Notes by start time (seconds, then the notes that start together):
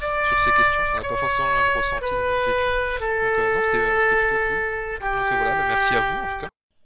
0.00 D5
1.02 C#5
2.00 B4
3.00 A4
5.00 G4